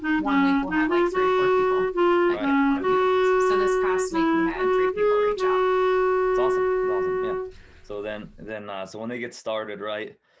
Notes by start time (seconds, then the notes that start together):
0.00 D#4
0.22 C#4
0.68 D#4
0.88 F4
1.11 F#4
1.93 F4
2.39 C#4
2.80 F#4
4.09 E4
4.54 F#4
4.93 G#4
5.36 F#4